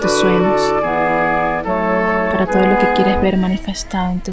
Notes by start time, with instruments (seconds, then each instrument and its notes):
0.00 bassoon D3, clarinet F#4, oboe B4, flute D5
0.42 oboe A4
0.81 bassoon E3, clarinet B3, oboe G#4
1.64 bassoon F#3, clarinet A3, oboe A4, flute C#5
2.46 bassoon G#3, clarinet B3, oboe G#4, flute B4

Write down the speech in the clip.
tus sueños, para todo lo que quieres ver manifestado en tu